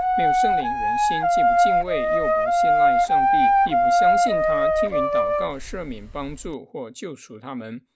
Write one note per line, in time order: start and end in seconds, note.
0.00 0.61 F#5
0.62 1.22 G#5
1.22 1.83 F5
1.87 2.45 D#5
2.45 3.07 F5
3.08 3.69 G5
3.70 4.27 F5
4.27 4.89 D#5
4.90 5.52 D5